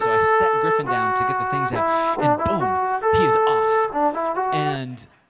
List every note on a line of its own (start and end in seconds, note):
0.00 0.84 A4
0.86 1.73 F#4
1.74 2.18 E4
2.19 2.38 D4
2.38 2.60 E4
2.60 3.02 F#4
3.02 3.89 A4
3.92 4.14 D4
4.14 4.35 E4
4.35 4.76 F#4